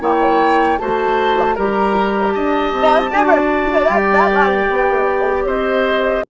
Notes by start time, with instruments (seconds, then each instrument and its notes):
0.00 bassoon A#3, clarinet E4, oboe C#5, flute G5
0.78 bassoon A3, clarinet F#4, oboe C5, flute A5
1.55 bassoon G3, clarinet G4, oboe A#4, flute A#5
2.31 bassoon D4, oboe D#5, flute A5
2.72 bassoon C4
3.10 bassoon D4, clarinet F#4, oboe D5
3.87 bassoon G3, clarinet G4, flute G5
4.69 bassoon B3
5.45 bassoon C4, oboe C5, flute D#5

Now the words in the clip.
my own state lottery system. Now it's never, you know, that that lottery is never over, you know,